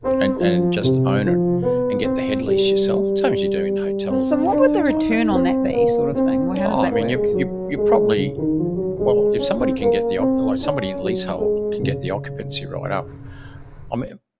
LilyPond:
\new Staff \with { instrumentName = "tuba" } { \time 4/4 \tempo 4 = 147 c'4 f4 c4 f4 | b4 c'4 g2~ | g2 c'4 d'4 | dis'4 c'4 ais4 c'4 |
cis'8 c'8 ais8 gis8 fis4 gis4 | cis8 dis8 f8 fis8 gis4 cis'8 c'8 | ais4 c'4 cis'4 fis4 | gis4 cis2. | }